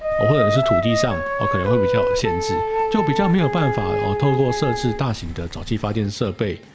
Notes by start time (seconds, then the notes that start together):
0.00 D#5
0.56 E5
0.81 D#5
1.09 C#5
1.64 B4
2.23 A4
3.37 G#4